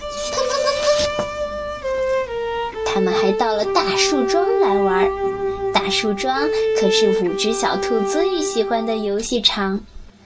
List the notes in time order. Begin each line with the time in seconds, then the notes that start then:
0.00 D5
1.81 C5
2.27 A#4
2.74 A4
3.62 G4
6.34 A4
7.26 G4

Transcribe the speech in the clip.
砰砰砰砰。它们还到了大树桩来玩。大树桩可是五只小兔最喜欢的游戏场，